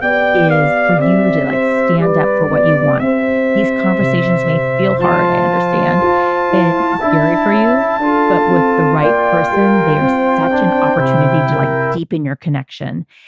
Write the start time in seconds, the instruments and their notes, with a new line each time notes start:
0.00 tuba B3, trombone G4, horn D5, trumpet G5
0.50 trumpet F5
0.98 tuba C4, trumpet E5
1.51 horn C5
1.98 tuba G3, horn B4, trumpet D5
2.49 tuba B3, horn D5
2.99 tuba C4, horn C5, trumpet E5
3.99 tuba C3
4.98 tuba F3, trombone F4, trumpet A5
6.02 tuba F4
6.49 tuba E4
6.99 tuba D4, trombone E4, horn E5
7.49 tuba C#4
7.98 tuba D4, trombone F4, horn A4
8.48 tuba C4
8.99 tuba A#3, horn D5, trumpet G5
9.50 tuba G3, horn A#4
9.99 tuba C4, horn C5
10.51 trombone D4
10.97 tuba C3, trombone E4
11.51 horn A#4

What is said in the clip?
is for you to like stand up for what you want these conversations may feel hard, I understand, and scary for you, but with the right person, they are such an opportunity to like deepen your connection.